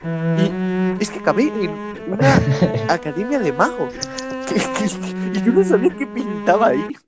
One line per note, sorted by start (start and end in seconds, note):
0.03 0.50 E3
0.50 0.96 F#3
0.96 1.94 G#3
1.98 2.95 A3
2.95 3.93 B3
3.96 4.90 C4
4.90 5.89 F#3
5.92 6.90 G#3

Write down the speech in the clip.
Y es que acabé en una academia de magos. Y yo no sabía qué pintaba ahí.